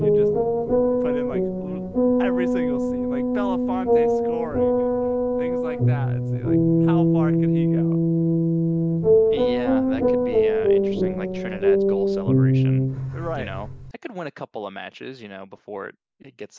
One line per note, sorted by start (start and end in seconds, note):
0.00 0.32 G#3
0.34 0.66 A#3
0.68 1.32 B3
1.32 1.94 F#3
1.94 3.85 B3
3.85 4.50 A#3
4.54 5.80 B3
5.80 6.44 B2
6.45 9.03 E3
9.03 9.35 A3
9.36 9.65 B3
9.65 9.97 C4
10.00 10.32 B3
10.32 10.63 A3
10.63 10.95 G3
10.98 11.61 F#3
11.61 12.25 G3
12.26 12.91 C3